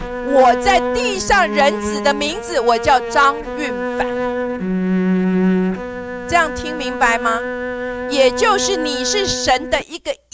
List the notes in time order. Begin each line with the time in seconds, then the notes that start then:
0.00 B3
1.13 G#3
2.31 A#3
3.44 B3
4.59 F#3
5.75 B3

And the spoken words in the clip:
我在地上人子的名字，我叫张运凡。这样听明白吗？也就是你是神的一个